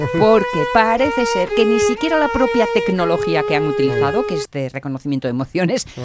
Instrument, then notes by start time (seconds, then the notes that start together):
violin
0.00 B4
0.97 A#4
1.48 G#4
1.96 A#4
2.98 G#4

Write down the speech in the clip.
Porque parece ser que ni siquiera la propia tecnología que han Ah. utilizado, que es de reconocimiento de emociones,